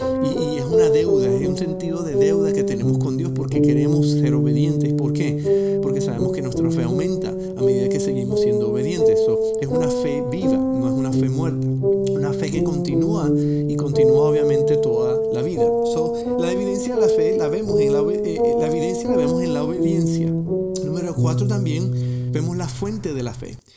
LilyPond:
\new Staff \with { instrumentName = "tuba" } { \time 4/4 \tempo 4 = 85 c'8 b8 a8 g8 fis4 g4 | c4 d2~ d8. g16~ | g8. fis8 e8 fis4 g4 gis16~ | gis8. a4 b4 c'4 c16~ |
c8. g4 f8 e8 d4 a16~ | a2 ais4 b4 | a4 gis4 ais4 b4 | e4 fis4 b,2 | }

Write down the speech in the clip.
Y, y, es una deuda, es un sentido de deuda que tenemos con Dios porque queremos ser obedientes. ¿Por qué? Porque sabemos que nuestra fe aumenta a medida que seguimos siendo obedientes. So, es una fe viva, no es una fe muerta. Una fe que continúa y continúa obviamente toda la vida. So, la evidencia de la fe la vemos en la, eh, eh, la evidencia la vemos en la obediencia. Número cuatro también vemos la fuente de la fe.